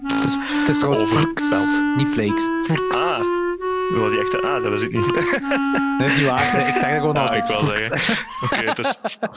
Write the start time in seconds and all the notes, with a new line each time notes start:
0.00 C#4
0.47 D4
0.90 E4
1.35 D4
2.24 E4
2.72 F#4
3.14 F4
3.57 F#4
4.92 F4
5.39 C#4
6.28 B3
7.18 A#3